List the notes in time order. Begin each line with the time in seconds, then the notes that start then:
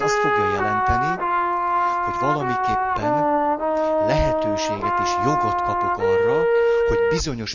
0.00 G#4
0.58 F#4
1.19 F4
2.39 F#4
3.00 D4
3.58 D#4
4.81 F4
5.99 A#4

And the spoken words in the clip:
azt fogja jelenteni, hogy valamiképpen lehetőséget és jogot kapok arra, hogy bizonyos